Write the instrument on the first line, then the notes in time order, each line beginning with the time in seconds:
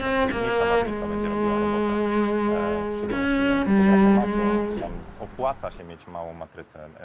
cello
0.00 C4
0.31 A#3
0.85 G#3
3.11 C#4
3.66 G3
4.20 G#3